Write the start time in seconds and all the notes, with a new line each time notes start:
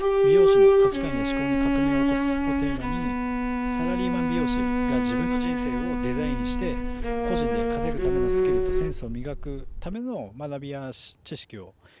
0.00 G4
0.92 C#4
2.80 B3
7.03 A#3
7.97 F#3